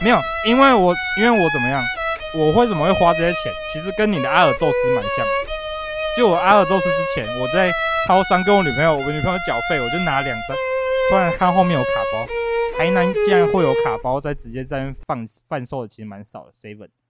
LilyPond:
\new Staff \with { instrumentName = "violin" } { \time 4/4 \tempo 4 = 137 e''2 fis''4 gis''4 | fis''8 e''8 dis''2.~ | dis''4. cis''4 b'4 cis''8~ | cis''8 dis''2 cis''4.~ |
cis''8 dis''4 e''4 fis''4.~ | fis''8 f''2.~ f''8 | c''2 cis''2 | ais'4 b'4 gis'4 ais'4 | }